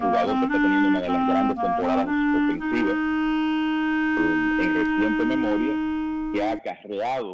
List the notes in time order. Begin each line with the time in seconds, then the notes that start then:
0.00 A#3
0.26 C4
0.48 D4
1.05 C4
1.55 A#3
1.81 C4
2.05 D4
2.57 D#4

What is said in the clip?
jugador que está teniendo una de las grandes temporadas ofensivas en, en reciente memoria, que ha acarreado